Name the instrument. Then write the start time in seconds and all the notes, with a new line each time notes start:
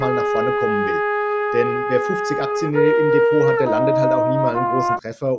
trombone
0.00 G#4
2.74 A#4
3.64 D#4
4.53 F4